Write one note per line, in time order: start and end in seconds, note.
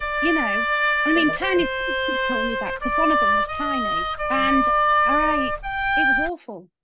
0.00 1.39 D5
1.40 2.80 C5
2.80 3.47 D5
3.47 4.17 D#5
4.18 5.57 D5
5.62 6.29 G5